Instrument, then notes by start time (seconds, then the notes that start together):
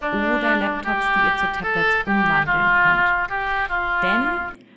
oboe
0.01 D4
0.83 G4
1.62 A4
2.06 G4
2.46 F4
3.28 G4
3.69 F4